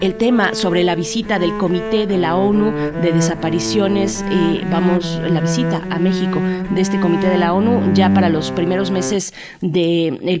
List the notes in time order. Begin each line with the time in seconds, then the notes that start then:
0.00 A3
1.25 G#3
1.67 A3
2.12 C3
2.52 D3
2.92 E3
3.35 A2
4.14 G3
4.60 F#3
5.00 E3
5.81 F#3
6.67 G3
7.52 G2
8.32 C3